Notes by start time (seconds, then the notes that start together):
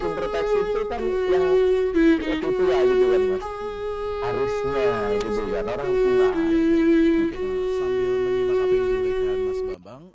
0.00 G#4
0.99 F#4
1.94 E4
2.21 D#4
2.41 F#4
3.41 G#4
5.83 F#4
6.34 E4
7.33 F#4